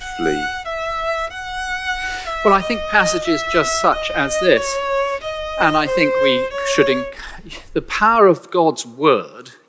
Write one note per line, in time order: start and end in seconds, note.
0.00 0.64 F#5
0.64 1.30 E5
1.30 2.25 F#5
2.25 2.58 E5
2.59 3.24 D#5
3.24 3.89 E5
3.92 4.55 D#5
4.55 5.20 C#5
5.20 5.85 D#5
5.85 6.50 C5
6.50 7.15 C#5